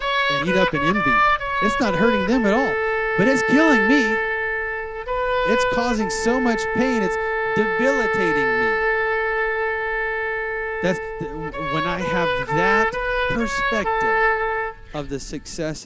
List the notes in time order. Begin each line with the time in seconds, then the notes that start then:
0.00 C#5
0.47 B4
0.73 C#5
0.93 D5
1.39 C#5
1.83 B4
2.31 A4
5.06 B4
5.99 A4
11.52 C#5
11.99 B4
12.47 A4
12.92 B4
13.39 C#5
13.83 A4